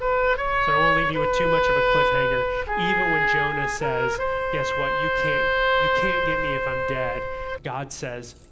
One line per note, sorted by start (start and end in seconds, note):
0.00 0.37 B4
0.37 1.13 C#5
1.14 2.65 B4
2.67 3.80 G#4
3.80 4.18 A#4
4.18 7.58 C5